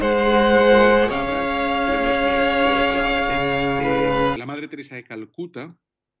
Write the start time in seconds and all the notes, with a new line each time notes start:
0.00 G#3 G#4 C5 F#5
1.08 C#4 C#5 F5
3.29 C#3
3.83 B4